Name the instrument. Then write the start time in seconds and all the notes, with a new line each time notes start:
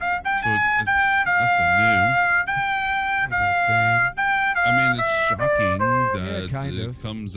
trumpet
0.00 F5
0.24 G5
0.42 G#5
0.86 G5
1.25 F5
2.46 G5
3.30 F5
4.16 G5
4.55 F5
4.97 E5
5.39 D5
5.79 C5